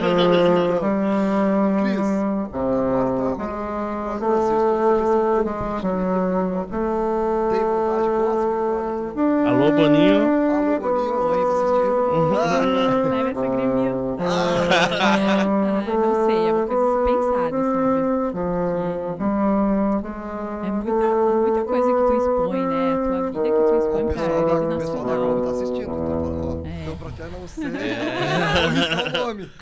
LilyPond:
\new Staff \with { instrumentName = "bassoon" } { \time 4/4 \tempo 4 = 72 f4 g2 c4 | gis4 a4. gis8 fis4 | a2. d'4~ | d'4 b2 c'4 |
c4 f4 g4 a4 | b4 c'4 f4 g4 | gis4 a4 b4 c'4 | dis4 e4 b,4 e,4 | }